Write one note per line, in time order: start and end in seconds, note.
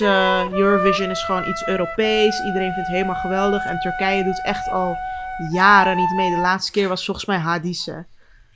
0.00 0.49 B4
0.51 0.97 D5
0.97 1.97 E5
2.01 5.51 F#5
5.51 6.49 A5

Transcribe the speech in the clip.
Uh, Eurovision is gewoon iets Europees. Iedereen vindt het helemaal geweldig. En Turkije doet echt al jaren niet mee. De laatste keer was volgens mij Hadise.